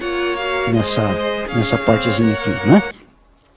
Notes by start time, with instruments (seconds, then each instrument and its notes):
0.00 cello A#3, viola F4, violin C#5 F#5
0.36 viola F#4, violin F5
0.72 cello G#3, violin C5 D#5
0.78 viola G#4
1.47 cello C#4, violin C#5 F5
1.84 cello C4
2.21 cello A#3, viola A#4, violin F#5